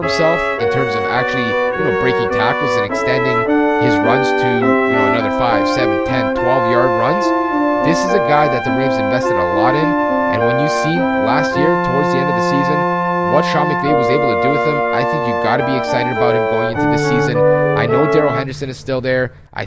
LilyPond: <<
  \new Staff \with { instrumentName = "trumpet" } { \time 4/4 \tempo 4 = 104 e''4 fis''4 d''4 cis''4 | d''4 e''4 fis''4 g''4 | e''4 g''2 a''4~ | a''2 g''2 |
a''2 g''2 | a''1 | f''2 a''4 g''4~ | g''4 fis''4 d''4 e''4 | }
  \new Staff \with { instrumentName = "horn" } { \time 4/4 cis''2~ cis''8 b'8 ais'4 | b'4 a'2 g'4~ | g'4 c''2.~ | c''4 d''2 c''4~ |
c''4 d''2 c''4~ | c''1 | d''1 | cis''4 a'4 b'8 gis'8 a'4 | }
  \new Staff \with { instrumentName = "trombone" } { \time 4/4 gis'4 fis'2.~ | fis'4 e'4 d'2 | c'8 d'8 e'8 f'8 g'8 e'8 f'4~ | f'2. e'4 |
f'2. e'4 | f'1~ | f'2. e'8 d'8 | e'4 d'8 cis'8 b4 cis'4 | }
  \new Staff \with { instrumentName = "tuba" } { \time 4/4 cis'4 ais4 b4 fis4 | b4 cis'4 d'4 b4 | c'4. d'8 e'8 c'8 f'4~ | f'8 e'8 d'8 c'8 ais4 c'4 |
f'8 e'8 d'8 c'8 ais4 c'4 | f1 | ais1 | a4 d2 a4 | }
>>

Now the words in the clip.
himself in terms of actually, you know, breaking tackles and extending his runs to, you know, another 5, 7, 10, 12 yard runs. This is a guy that the Rams invested a lot in. And when you've seen last year, towards the end of the season, what Sean McVay was able to do with him, I think you got to be excited about him going into this season. I know Darrell Henderson is still there. I